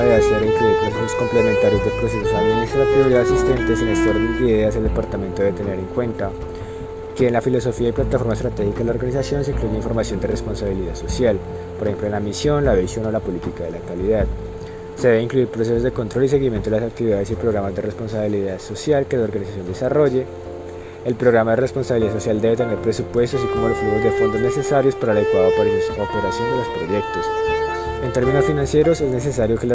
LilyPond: \new Staff \with { instrumentName = "violin" } { \time 4/4 \tempo 4 = 67 gis'8 a'8 b'4. a'8 gis'8 fis'8 | e'4 a'2.~ | a'1~ | a'1~ |
a'1~ | a'1~ | a'2 g'2 | a'4 ais'4 a'4. g'8 | }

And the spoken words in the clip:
de hacer e incluir procesos complementarios de procesos administrativos y asistentes en este orden de ideas el departamento debe tener en cuenta que en la filosofía y plataforma estratégica de la organización se incluye información de responsabilidad social, por ejemplo en la misión, la visión o la política de la calidad. Se debe incluir procesos de control y seguimiento de las actividades y programas de responsabilidad social que la organización desarrolle. El programa de responsabilidad social debe tener presupuestos y como los flujos de fondos necesarios para la adecuada operación de los proyectos. En términos financieros, es necesario que la